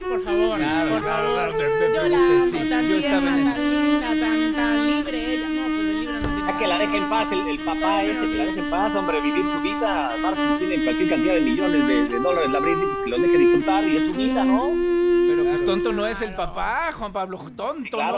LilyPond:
\new Staff \with { instrumentName = "viola" } { \time 4/4 \tempo 4 = 119 fis'8 f'8 dis'4 gis'4 a'4 | f'4 dis'4 cis'4 d'4 | dis'4 d'4 dis'2 | d'2. dis'4~ |
dis'4 d'2. | dis'8 d'8 dis'2 d'4 | g'2 f'4 dis'4 | c'4 f'2. | }